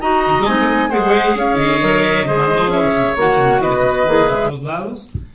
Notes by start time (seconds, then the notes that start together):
0.00 D#4 F#4 D#5 A#5
0.45 C4 D#4 G#5
0.89 G#3 G#4 C5 F#5
1.34 C#4 C#5 F5
1.55 D#5
1.81 F#3 A#4
2.26 G#3 G#4 C5
2.66 C#4 C#5 E5
3.16 A#3 F#4 F#5
3.61 B3 B4 D#5
4.07 A#3 G#4
4.29 G#3 E5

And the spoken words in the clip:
entonces este güey eh, mandó sus pinches misiles Scud a todos lados.